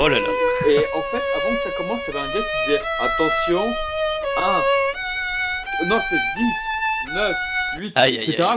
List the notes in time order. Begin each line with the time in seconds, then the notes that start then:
0.02 B4
0.72 C#5
2.11 D#5
2.82 E5
3.53 D#5
4.24 C#5
4.94 F#5
5.65 G5
6.36 A5
7.07 F#5